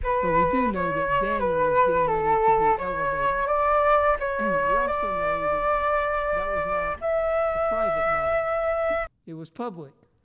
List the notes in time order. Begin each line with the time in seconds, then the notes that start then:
0.03 B4
0.74 C#5
1.39 B4
2.07 A4
2.78 C#5
3.47 D5
4.19 C#5
4.87 D5
7.00 E5